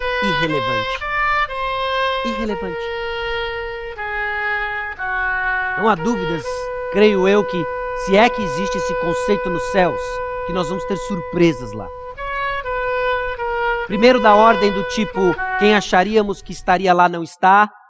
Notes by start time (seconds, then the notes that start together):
0.00 B4
0.48 C5
1.00 D5
1.48 C5
2.48 A#4
3.96 G#4
4.97 F#4
5.97 A#4
6.43 B4
12.16 C#5
12.64 B4
13.37 A#4
13.90 B4
15.14 A#4
15.36 F#4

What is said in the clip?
irrelevante irrelevante. Não há dúvidas, creio eu, que se é que existe esse conceito nos céus, que nós vamos ter surpresas lá. Primeiro, da ordem do tipo: quem acharíamos que estaria lá não está,